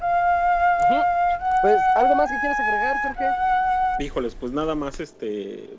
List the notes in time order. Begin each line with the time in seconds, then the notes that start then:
0.00 F5
1.39 F#5
2.25 G#5
3.15 F#5